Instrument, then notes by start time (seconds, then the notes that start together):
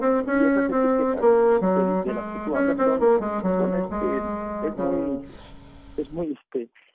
bassoon
0.00 C4
0.26 C#4
0.70 C4
1.20 A#3
1.60 F#3
2.06 G#3
2.52 C#4
2.78 C4
2.99 A#3
3.19 G#3
3.42 F#3
3.89 G#3
4.75 C#3